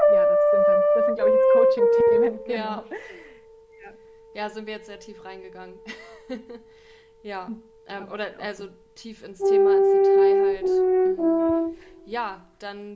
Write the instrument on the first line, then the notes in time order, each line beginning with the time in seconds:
horn
0.00 D5
1.19 C5
1.77 A#4
2.36 A4
9.40 G4
10.60 F#4
11.18 E4